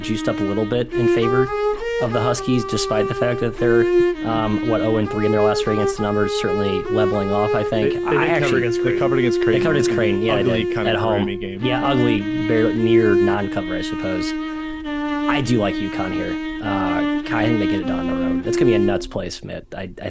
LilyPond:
\new Staff \with { instrumentName = "viola" } { \time 4/4 \tempo 4 = 101 dis'4. f'8 g'8 gis'8 ais'8 gis'8 | g'2 f'4 dis'4~ | dis'8 gis'4 g'8 gis'4. fis'8 | gis'4 f'2.~ |
f'2.~ f'8 d'8~ | d'8 dis'4 f'4 dis'4.~ | dis'4 d'4 dis'2 | d'4 dis'4 c'4 f'4 | }